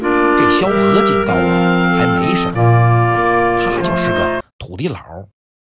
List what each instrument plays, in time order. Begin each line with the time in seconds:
0.00 double bass A#3, clarinet D4 F4, oboe D5
0.62 double bass G3, clarinet G4 A#4, oboe E5
1.27 double bass F3, clarinet C4, oboe F5
1.89 clarinet A4
2.21 oboe D#5
2.53 double bass A#2, clarinet A#3 F4, oboe D5
3.14 double bass A#3
3.79 double bass F3, clarinet A3, oboe C5
4.11 double bass D#4